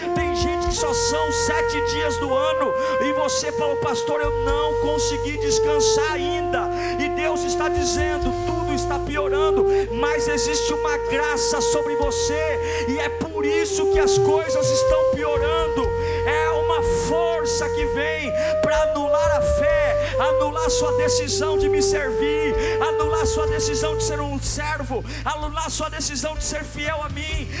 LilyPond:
\new Staff \with { instrumentName = "horn" } { \time 4/4 \tempo 4 = 79 f'4 ais'2 c''4~ | c''8 ais'2~ ais'8 a'4 | f'1 | g'4 ais'2.~ |
ais'4. gis'8 g'4 c''4 | ais'1 | dis''4 d''4. c''8 b'4 | g'4 a'2. | }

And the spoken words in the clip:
Tem gente que só são sete dias do ano e você falou, pastor, eu não consegui descansar ainda. E Deus está dizendo: tudo está piorando, mas existe uma graça sobre você, e é por isso que as coisas estão piorando. É uma força que vem para anular a fé, anular sua decisão de me servir, anular sua decisão de ser um servo, anular sua decisão de ser fiel a mim.